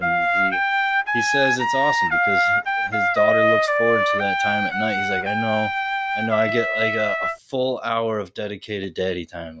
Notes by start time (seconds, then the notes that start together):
0.00 F5
0.51 G5
1.06 G#5
1.58 A#5
2.10 F5
2.64 G5
2.91 F5
3.16 D#5
3.67 D5
4.19 G5
4.71 F#5
5.25 G5
6.30 E5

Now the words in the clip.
And he he says it's awesome because his daughter looks forward to that time at night. He's like, "I know." I know I get like a, a full hour of dedicated daddy time.